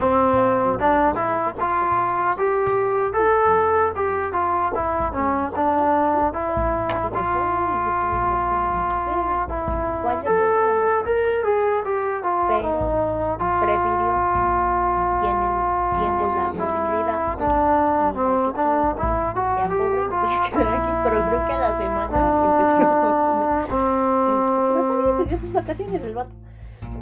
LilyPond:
\new Staff \with { instrumentName = "trombone" } { \time 4/4 \tempo 4 = 76 c'4 d'8 e'8 f'4 g'4 | a'4 g'8 f'8 e'8 cis'8 d'4 | e'4 f'2. | e'4 a'4 ais'8 gis'8 g'8 f'8 |
dis'4 f'2.~ | f'4 e'4 d'4 c'8 d'8 | e'8 fis'8 g'8 f'8 e'2 | d'2 c'2 | }